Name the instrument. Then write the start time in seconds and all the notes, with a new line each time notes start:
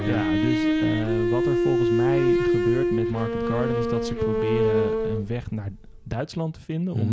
viola
0.00 D#4
1.06 F4
3.14 A#3
4.17 A3